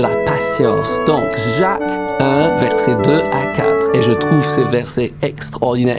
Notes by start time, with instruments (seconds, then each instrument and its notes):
0.00 tuba G#3, trombone E4, horn B4, trumpet E5
0.56 tuba A3, horn A4
0.62 trumpet C#5
0.88 tuba B3
1.16 tuba C#4, trumpet E5
1.77 tuba D4, trombone D4, trumpet F#5
2.05 tuba C#4
2.38 tuba B3, horn B4
2.68 tuba A3
2.96 tuba G3, trumpet E5
3.53 trombone C#4, horn A4
3.60 tuba A3
3.88 trumpet D5
4.15 tuba D3, trombone F#4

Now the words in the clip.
la patience. Donc, Jacques 1, verset 2 à 4. Et je trouve ces versets extraordinaires.